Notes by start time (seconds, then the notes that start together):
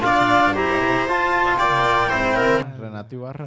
0.00 D4 F4 D5 F5
0.53 E4 G4 C5 A#5
1.08 F4 A5
1.57 A#3 D5 G5
2.09 C4 E4 C5
2.35 A#4